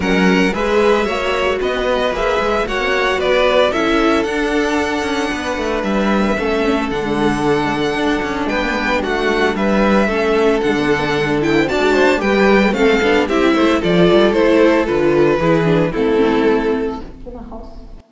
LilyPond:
<<
  \new Staff \with { instrumentName = "violin" } { \time 4/4 \tempo 4 = 113 fis''4 e''2 dis''4 | e''4 fis''4 d''4 e''4 | fis''2. e''4~ | e''4 fis''2. |
g''4 fis''4 e''2 | fis''4. g''8 a''4 g''4 | f''4 e''4 d''4 c''4 | b'2 a'2 | }
  \new Staff \with { instrumentName = "violin" } { \time 4/4 ais'4 b'4 cis''4 b'4~ | b'4 cis''4 b'4 a'4~ | a'2 b'2 | a'1 |
b'4 fis'4 b'4 a'4~ | a'2 d''8 c''8 b'4 | a'4 g'8 c''8 a'2~ | a'4 gis'4 e'2 | }
  \new Staff \with { instrumentName = "viola" } { \time 4/4 cis'4 gis'4 fis'2 | gis'4 fis'2 e'4 | d'1 | cis'4 d'2.~ |
d'2. cis'4 | d'4. e'8 fis'4 g'4 | c'8 d'8 e'4 f'4 e'4 | f'4 e'8 d'8 c'2 | }
  \new Staff \with { instrumentName = "cello" } { \time 4/4 fis4 gis4 ais4 b4 | ais8 gis8 ais4 b4 cis'4 | d'4. cis'8 b8 a8 g4 | a4 d2 d'8 cis'8 |
b4 a4 g4 a4 | d2 d'4 g4 | a8 b8 c'8 a8 f8 g8 a4 | d4 e4 a2 | }
>>